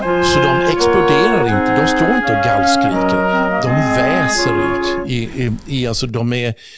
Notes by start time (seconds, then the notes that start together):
0.00 F3 F4 C5 G#5
0.75 A#3 C#5 F#5
1.46 C4 D#4 G#4
2.18 C#4 F5
2.90 F#3 A#4 D#5
3.30 C4
3.49 A#3
3.65 G#3 C4 G#4
4.34 C#3 F4 C#5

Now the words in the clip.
så de exploderar inte, de står inte och gallskriker. De väser ut. I, i, i alltså de är,